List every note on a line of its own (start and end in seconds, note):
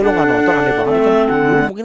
0.00 0.84 D4
0.00 0.85 D4
0.00 1.69 A4
0.00 0.87 F#5
0.84 1.28 A3
0.84 1.69 C4
0.84 1.27 E5
1.27 1.69 D3
1.27 1.69 F#5